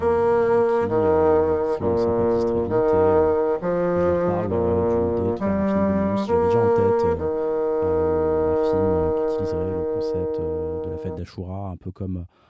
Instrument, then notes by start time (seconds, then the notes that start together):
bassoon
0.00 A#3
0.88 D#3
1.80 A#2
2.69 D#3
3.61 F3
4.48 A#2
5.39 G3
6.26 A#3
7.18 D#3